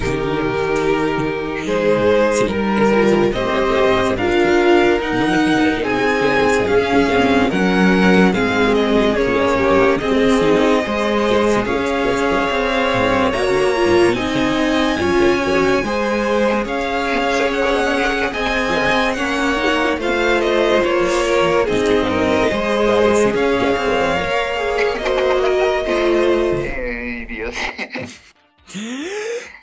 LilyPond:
<<
  \new Staff \with { instrumentName = "violin" } { \time 4/4 \tempo 4 = 72 ais'2 c''4 ais'4 | dis''4 f''4 fis''4 gis''4 | f''4 fis''4 f''8 dis''8 cis''4 | dis''2 f''2 |
ais''4 gis''2. | f''4 fis''4 gis''4 fis''4 | f''8 dis''8 cis''4 dis''2 | f''2 dis''2 | }
  \new Staff \with { instrumentName = "violin" } { \time 4/4 g'2 gis'4 ais'4 | c''4 ais'2 gis'4~ | gis'4 ais'4 gis'4. g'8 | gis'4 c''4 cis''2~ |
cis''4 dis''4 cis''4 c''4 | cis''2 dis''4 cis''4 | c''4. ais'8 gis'8 ais'8 c''4 | cis''2 c''8 ais'8 c''4 | }
  \new Staff \with { instrumentName = "viola" } { \time 4/4 dis'2.~ dis'8 f'8 | g'4 f'4 dis'2 | cis'8 c'8 cis'4 c'4 cis'4 | c'8 dis'8 gis'2. |
fis'8 f'8 dis'4 f'8 fis'8 gis'4~ | gis'2. cis'8 dis'8 | f'2 dis'4 gis'4~ | gis'4 ais'8 gis'8 fis'4 f'4 | }
  \new Staff \with { instrumentName = "cello" } { \time 4/4 dis2 gis4 g4 | c'4 d'4 dis'4 c'4 | cis'4 fis4 gis4 ais4 | c'4 gis4 cis'4 c'4 |
ais4 c'4 cis'4 gis4 | cis'2 c'4 ais4 | a4 ais4 c'4 gis4 | cis'8 c'8 ais2 a4 | }
>>